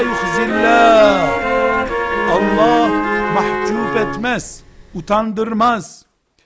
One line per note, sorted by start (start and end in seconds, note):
0.00 0.47 A#3
0.00 0.48 F4
0.00 0.49 A#4
0.00 0.47 C#5
0.47 0.93 C4
0.47 0.96 D#4
0.47 1.19 G#4
0.47 0.94 D#5
0.95 1.39 C#4
0.95 1.41 C#4
0.95 1.87 F5
1.23 1.41 A#4
1.39 1.86 A3
1.39 1.88 C4
1.39 1.88 C5
1.87 2.10 A#3
1.87 2.35 F4
1.87 2.81 A#4
1.87 2.33 C#5
2.13 2.35 G#3
2.33 2.59 G3
2.33 3.03 D#4
2.33 2.56 D#5
2.58 2.82 D#3
2.58 2.81 C#5
2.81 3.75 G#3
2.81 4.22 G#4
2.81 3.74 C5
3.03 3.23 F4
3.23 3.69 F#4
3.71 4.22 C#3
3.71 4.18 F4
3.71 4.22 C#5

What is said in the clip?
yuhzillah Allah mahcup etmez, utandırmaz.